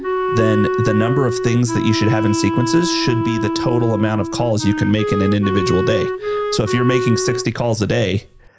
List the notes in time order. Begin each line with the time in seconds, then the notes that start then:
0.00 F#4
1.65 E4
4.55 D#4
4.94 G#4
5.40 F#4
6.18 G#4
6.62 F#4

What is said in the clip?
then the number of things that you should have in sequences should be the total amount of calls you can make in an individual day. So if you're making 60 calls a day,